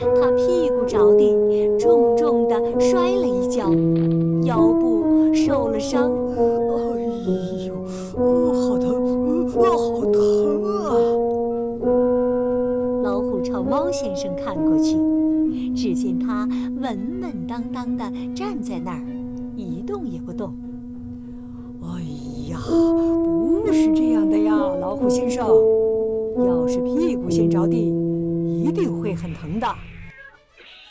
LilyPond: \new Staff \with { instrumentName = "tuba" } { \time 4/4 \tempo 4 = 66 b4 gis4 ais4 b4 | e4 e'8 dis'8 cis'8 b8 ais4 | fis4 b4. ais8 gis4 | ais4 b2 cis'4 |
dis'4 b2.~ | b1~ | b4 e'4 dis'4 cis'8 b8 | a4 b4 e2 | }